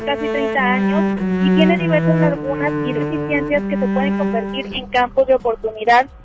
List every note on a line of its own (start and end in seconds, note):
0.00 0.57 A3
0.57 1.16 G3
1.19 1.78 F#3
1.78 2.34 E3
2.34 3.51 D3
3.53 4.71 G3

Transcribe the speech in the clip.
casi 30 años y tiene diversas lagunas y deficiencias que se pueden convertir en campos de oportunidad,